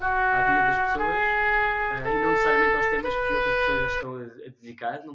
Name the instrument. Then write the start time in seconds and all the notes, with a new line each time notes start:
oboe
0.00 F#4
0.98 G#4
2.04 A4
3.03 B4